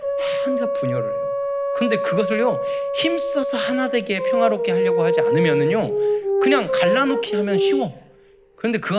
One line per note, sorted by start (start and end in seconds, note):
0.00 4.14 C#5
4.16 4.56 C5
4.56 5.80 A#4
5.83 6.21 G#4
6.21 6.62 G4
6.65 7.05 C5
7.05 7.26 A#4
7.26 7.46 G#4
7.46 7.87 G4